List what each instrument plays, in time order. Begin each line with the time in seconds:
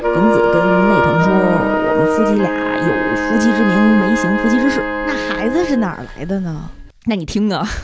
0.00 bassoon A#3, clarinet F4, oboe A#4, flute D5
0.62 bassoon G#3
1.16 bassoon G3, clarinet D#4, flute D#5
1.78 bassoon D#3
2.35 bassoon G#3, oboe G#4, flute C5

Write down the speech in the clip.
耿子跟内藤说，我们夫妻俩有夫妻之名，没行夫妻之事。那孩子是哪儿来的呢？那你听啊，